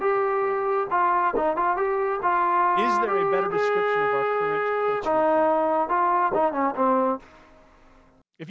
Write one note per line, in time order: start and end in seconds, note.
0.00 0.87 G4
0.90 1.33 F4
1.36 1.56 D#4
1.56 1.76 F4
1.76 2.20 G4
2.22 3.07 F4
3.07 3.50 G4
3.50 5.03 G#4
5.05 5.88 D#4
5.88 6.32 F4
6.34 6.52 D#4
6.52 6.74 C#4
6.75 7.19 C4